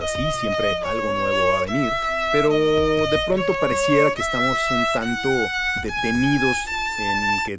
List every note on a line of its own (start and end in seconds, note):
0.00 0.83 D#5
0.83 1.66 C#5
1.67 2.49 E5
2.49 3.33 D#5
3.36 4.15 C#5
4.15 4.98 E5
5.02 5.85 F#5
5.88 6.66 G#5
6.66 7.48 A5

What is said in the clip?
así, siempre algo nuevo va a venir, pero de pronto pareciera que estamos un tanto detenidos en que